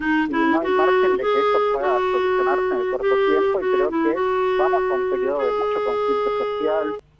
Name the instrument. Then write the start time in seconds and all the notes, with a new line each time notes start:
clarinet
0.00 D#4
0.30 E4
0.61 F#4
1.19 G#4
1.79 F#4
2.99 G4
3.58 F#4
3.88 E4
4.13 F#4
5.36 G#4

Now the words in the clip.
no hay margen de que esto pueda solucionarse en el corto tiempo y creo que vamos a un periodo de mucho conflicto social,